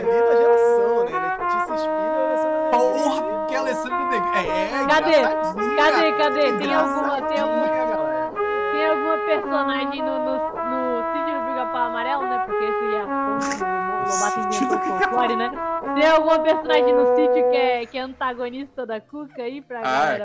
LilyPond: \new Staff \with { instrumentName = "trombone" } { \time 4/4 \tempo 4 = 108 ais2 fis'8 f'8 dis'4~ | dis'2. f'4 | dis'8 cis'8 dis'4 gis'2 | cis'4 dis'2 gis'4~ |
gis'4 cis'4 dis'4 e'4~ | e'2 fis'8 gis'4 cis'8~ | cis'8 fis'2.~ fis'8 | e'8 cis'8 dis'4 b2 | }